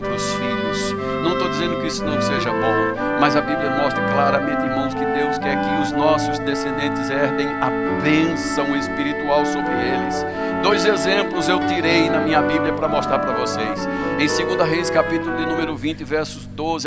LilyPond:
<<
  \new Staff \with { instrumentName = "flute" } { \time 4/4 \tempo 4 = 122 d''2 e''2 | d''4 c''4 d''4 e''4 | d''4 e''4 fis''4 g''4 | fis''4 e''2.~ |
e''2. fis''4~ | fis''4 e''2 fis''4 | e''4 d''4 e''8 d''8 cis''4~ | cis''4 b'2. | }
  \new Staff \with { instrumentName = "oboe" } { \time 4/4 b'2 c''2 | b'4 a'4 g'2~ | g'2 a'4 b'4 | a'1~ |
a'1~ | a'1~ | a'8 g'8 fis'4 e'2 | a'2 gis'4 fis'4 | }
  \new Staff \with { instrumentName = "clarinet" } { \time 4/4 g'1~ | g'8. f'16 e'4 d'4 c'4 | g4 c'2 d'4~ | d'4 cis'2.~ |
cis'2. d'4~ | d'4 cis'2 d'4 | cis'4 d'4 b4 a8 b8 | cis'4 fis'4. e'4 dis'8 | }
  \new Staff \with { instrumentName = "bassoon" } { \time 4/4 g2 c'2 | g4 a4 b4 c'4 | b4 c'4 a4 g4 | d4 a2.~ |
a2. d8 e8 | fis8 d8 a2 d'4 | a4 b4 gis4 a8 gis8 | fis8 e8 dis4 e4 b,4 | }
>>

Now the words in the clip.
para os filhos. Não estou dizendo que isso não seja bom, mas a Bíblia mostra claramente, irmãos, que Deus quer que os nossos descendentes herdem a bênção espiritual sobre eles. Dois exemplos eu tirei na minha Bíblia para mostrar para vocês. Em 2 Reis, capítulo de número 20, versos 12